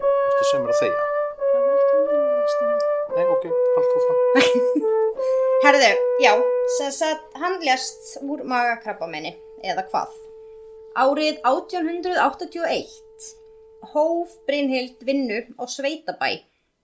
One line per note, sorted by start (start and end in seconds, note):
0.00 0.65 C#5
0.65 1.34 D5
1.38 2.06 C#5
2.06 3.09 D5
3.10 3.44 C5
3.46 4.80 B4
4.80 5.14 A4
5.15 5.84 C5
5.87 6.89 B4
6.89 15.50 A4